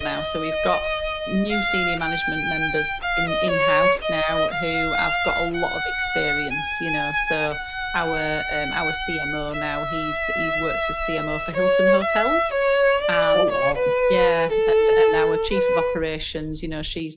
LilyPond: \new Staff \with { instrumentName = "violin" } { \time 4/4 \tempo 4 = 120 dis''2. f''4 | g''2 f''8 dis''8 cis''4 | dis''4 f''2 fis''4~ | fis''4 gis''2 fis''4~ |
fis''2. e''4~ | e''2. cis''4 | e''4 cis''4 d''4 cis''8 b'8~ | b'4 a'2 b'4 | }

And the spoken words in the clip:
now. So we've got new senior management members in in house now who have got a lot of experience you know. So our um, our CMO now he's he's worked as CMO for Hilton Hotels. And, oh wow. yeah and and our chief of operations you know she's